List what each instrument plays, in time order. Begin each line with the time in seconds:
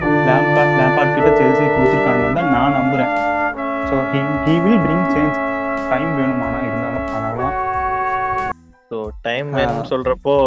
0.00 tuba D3, trombone D4, horn F4, trumpet D5
1.18 tuba A3, horn A#4, trumpet E5
1.77 tuba G3
2.35 tuba A3, trombone C#4, horn A4, trumpet F5
2.97 trombone D4
3.53 trombone C#4, trumpet E5
7.37 trombone F#4, trumpet C#5